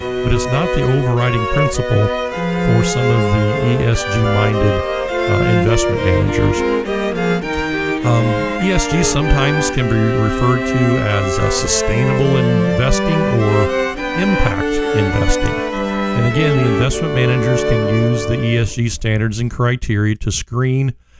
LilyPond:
<<
  \new Staff \with { instrumentName = "violin" } { \time 4/4 \tempo 4 = 103 dis''2 cis''4 dis''4 | f''2~ f''8. g''8 f''8 dis''16~ | dis''8. f''4 d''8 c''8 ais'4 dis''16~ | dis''16 f''8 g''4 f''2 g''16~ |
g''8. e''2.~ e''16~ | e''4 d''2 e''8 fis''8 | g''4 fis''2 e''4~ | e''4 d''2. | }
  \new Staff \with { instrumentName = "violin" } { \time 4/4 b'2 cis''4 b'4~ | b'4 c''4.~ c''16 d''4 c''16~ | c''4.~ c''16 ais'4 f'4 g'16~ | g'16 gis'8 ais'8 g'8 c''4 ais'8 gis'8 g'16~ |
g'2. c''4~ | c''2 b'4 c''4 | b'4 a'4 b'2 | a'8 g'8 fis'2. | }
  \new Staff \with { instrumentName = "viola" } { \time 4/4 fis'1 | gis'2~ gis'8. g'4~ g'16~ | g'8. f'4. dis'8 d'8 c'8 ais16~ | ais8. dis'2 d'4~ d'16~ |
d'8. c'2~ c'16 g'4 | a'2 g'2 | d'1 | cis'4 a2. | }
  \new Staff \with { instrumentName = "cello" } { \time 4/4 b,4 b4 ais4 b4 | f4 gis4 a8. b4 c'16~ | c'16 ais8 a8 f8 ais4. gis8 g16~ | g16 f8 dis4 gis4 ais4 b16~ |
b8. c'2~ c'8. b8 | a8 g8 f4 g4 c'4 | b8 c'8 d'8 cis'8 b8 a8 g4 | a4 d2. | }
>>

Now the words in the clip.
but it's not the overriding principle for some of the ESG minded uh, investment managers. Um, ESG sometimes can be referred to as uh, sustainable investing or impact investing. And again, the investment managers can use the ESG standards and criteria to screen